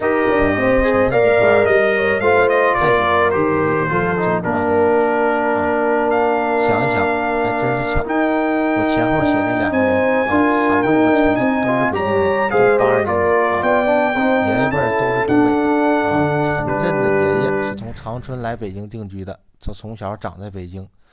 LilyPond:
<<
  \new Staff \with { instrumentName = "trumpet" } { \time 4/4 \tempo 4 = 108 dis''2 f''4 dis''4 | f''8 dis''8 d''4 c''2 | ais'2. f''4~ | f''2~ f''8 g''4.~ |
g''4. gis''2 g''8~ | g''8 gis''4 ais''4 f''8 dis''8 d''8~ | d''8 g''2 a''4 fis''8~ | fis''2 b'2 | }
  \new Staff \with { instrumentName = "horn" } { \time 4/4 ais'4 c''4 d''4 dis''8 cis''8 | c''4 ais'2 a'4 | ais'1~ | ais'1~ |
ais'4. c''4 ais'4.~ | ais'8 dis''4 cis''4 c''4 ais'8~ | ais'8 d''4 c''8 ais'8 a'4.~ | a'2 g'2 | }
  \new Staff \with { instrumentName = "trombone" } { \time 4/4 g'4. gis'8 ais'2 | f'2 g'4 f'8 dis'8 | d'1~ | d'2~ d'8 dis'4.~ |
dis'2~ dis'8 f'4 dis'8~ | dis'4 f'8 g'4 gis'8 g'8 f'8~ | f'4 d'8 dis'4 e'4 d'8~ | d'1 | }
  \new Staff \with { instrumentName = "tuba" } { \time 4/4 dis'8 d'8 c'4 ais8 gis8 g4 | a4 ais4 dis4 f4 | ais1~ | ais2~ ais8 dis'4.~ |
dis'8 d'4 c'4 d'4 dis'8 | d'8 c'4 g4 gis4 ais8~ | ais8 b4 c'4 cis'4 d'8~ | d'4 d4 g2 | }
>>